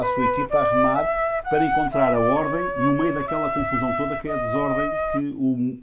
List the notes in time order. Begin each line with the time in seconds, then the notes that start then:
0.01 B4
0.50 D5
0.94 E5
1.43 F#5
1.91 E5
2.14 D5
2.35 C#5
3.27 E5
4.25 D#5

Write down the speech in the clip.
a sua equipa a remar para encontrar a ordem no meio daquela confusão toda que é a desordem que o,